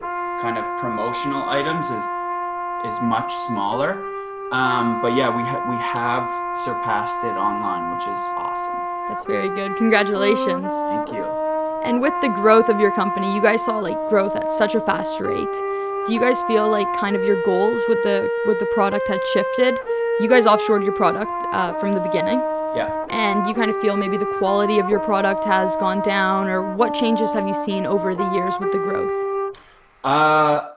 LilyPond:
\new Staff \with { instrumentName = "trombone" } { \time 4/4 \tempo 4 = 65 f'1 | g'4 f'2.~ | f'2 g'4 c'8 d'8 | dis'4 f'2 dis'4~ |
dis'8 g'4 f'4 ais'4.~ | ais'8 c''4 ais'8 gis'8 g'8 f'8 dis'8~ | dis'4 f'8 g'4 f'8 dis'4~ | dis'4 d'4 dis'8 f'8 g'4 | }